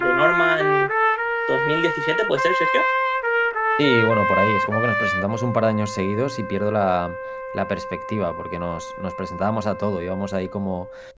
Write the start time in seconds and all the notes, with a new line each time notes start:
0.00 F4
0.59 G4
0.88 A4
1.17 A#4
2.36 C5
3.22 A#4
3.54 A4
3.81 A#4
4.10 C5
4.70 D5
5.26 C5